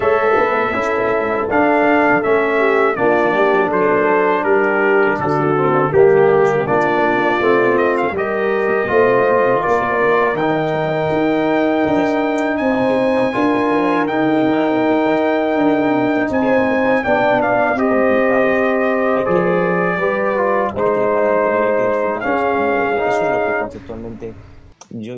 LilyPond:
<<
  \new Staff \with { instrumentName = "trumpet" } { \time 4/4 \tempo 4 = 81 e''2 f''4 e''4 | d''4 c''4 ais'4 a'4 | g'4 d''4. dis''16 f''16 dis''4~ | dis''4 d''4 g''2~ |
g''4 gis''2 g''4~ | g''2 gis''4 g''8 f''8 | dis''2 d''2 | c''2 f''2 | }
  \new Staff \with { instrumentName = "horn" } { \time 4/4 cis''8 b'8 a'2~ a'8 g'8 | f'8 g'8 a'4 g'4 fis'4 | g'4 f'2 ais'4 | c''4 ais'2.~ |
ais'4 c''4 ais'2~ | ais'2 c''4 d''4 | c''2. b'4 | c''2 gis'2 | }
  \new Staff \with { instrumentName = "trombone" } { \time 4/4 a'4 e'4 d'4 cis'4 | d'2.~ d'8 c'8 | ais4 d'4 c'4 g'4 | f'2 dis'2~ |
dis'2 f'4 dis'4~ | dis'2. d'4 | g'2 gis'4 g'8 f'8 | dis'2 cis'4 dis'4 | }
  \new Staff \with { instrumentName = "tuba" } { \time 4/4 a8 b8 cis'4 d'4 a4 | ais4 fis4 g4 d4 | g4 ais4 a4 g4 | a4 ais4 dis4 dis'4 |
d'4 c'4 d'4 dis'4~ | dis'4 d'4 c'4 b4 | c'2 f4 g4 | gis2 cis'2 | }
>>